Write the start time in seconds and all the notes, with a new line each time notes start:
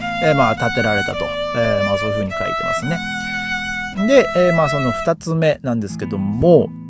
0.00 F5
0.57 F#5
1.13 D5
2.30 E5
2.81 F#5
3.97 E5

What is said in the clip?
えー、まあ、建てられたと、えー、まあ、そういうふうに書いてますね。で、えー、まあ、その二つ目なんですけども、